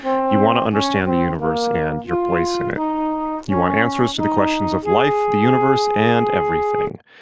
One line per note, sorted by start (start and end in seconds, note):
0.00 0.68 C4
0.68 1.02 C#4
1.02 1.36 C4
1.36 2.04 A#3
2.04 2.72 F4
2.72 3.41 D#4
3.44 4.13 C#4
4.14 4.82 D#4
4.82 6.89 G#4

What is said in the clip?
You want to understand the universe and your place in it. You want answers to the questions of life, the universe, and everything,